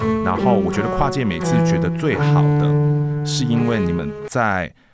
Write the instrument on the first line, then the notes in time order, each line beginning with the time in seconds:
double bass
0.00 A3
0.37 G3
0.75 F#3
1.43 E3
2.15 D3
3.57 G#3